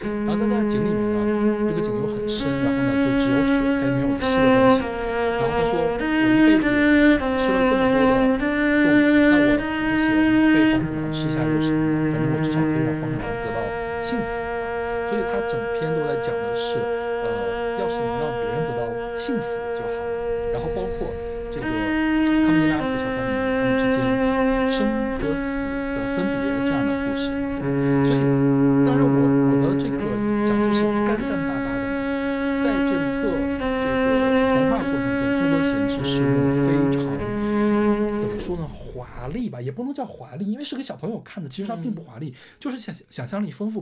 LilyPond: \new Staff \with { instrumentName = "cello" } { \time 4/4 \tempo 4 = 50 gis2 cis'4. c'8 | ais4 dis'8 d'8 c'4 d'4 | dis'4 dis2 ais4~ | ais1~ |
ais2 dis'4 c'4~ | c'4 cis'2 cis4~ | cis4 gis4 cis'2 | c'4 cis'4 cis4 gis4 | }